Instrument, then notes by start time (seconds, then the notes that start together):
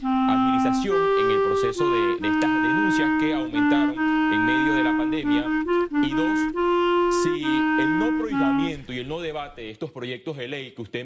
clarinet
0.00 C4
0.87 G4
1.75 F4
2.18 D#4
3.50 D4
3.93 D#4
5.20 D4
5.42 D#4
5.64 F4
5.90 D4
6.07 D#4
6.53 F4
7.39 D#4
8.26 C#4